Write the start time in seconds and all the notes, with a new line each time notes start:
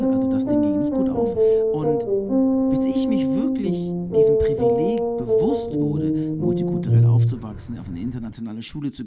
0.00 C4
0.46 D4
0.91 C4
1.14 A#3
1.34 A3
1.83 A#3
2.05 G3
2.28 C4
3.64 F3
4.12 A3
4.58 A#3
5.27 A3
5.48 A#3
5.71 D3
5.94 D#3
6.41 F3
6.86 A#2